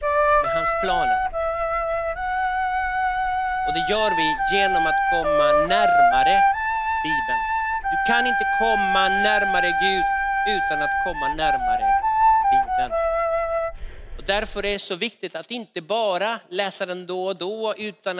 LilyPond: \new Staff \with { instrumentName = "flute" } { \time 4/4 \tempo 4 = 140 d''4 e''4 fis''4 e''4~ | e''4 fis''2.~ | fis''4~ fis''16 a''4 g''4.~ g''16~ | g''16 d''4 f''4 g''4 a''8.~ |
a''2~ a''16 g''4.~ g''16~ | g''1~ | g''2 a''8 g''8 fis''8 g''8 | a''4 g''8 fis''8 e''2 | }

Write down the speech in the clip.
med hans planer. Och det gör vi genom att komma närmare Bibeln. Du kan inte komma närmare Gud utan att komma närmare Bibeln. Och därför är det så viktigt att inte bara läsa den då och då utan